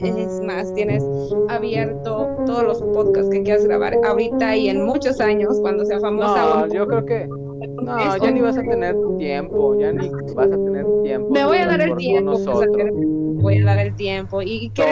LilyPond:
\new Staff \with { instrumentName = "tuba" } { \time 4/4 \tempo 4 = 139 fis2 cis4 gis4 | cis4 cis'8 c'8 ais8 gis8 g4 | gis4 ais4 c'4 cis'4 | gis1 |
cis2. c'4 | ais8 gis8 fis4 gis4 cis4 | g4 gis4. g8 f4 | g4 gis4 dis4 gis,4 | }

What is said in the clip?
Es más, tienes abierto todos los podcasts que quieras grabar ahorita y en muchos años, cuando sea famosa. No, yo creo que no, ya ni vas a tener tiempo, ya ni vas a tener tiempo Me voy a dar el tiempo. nosotros. voy a dar el tiempo. Y, qué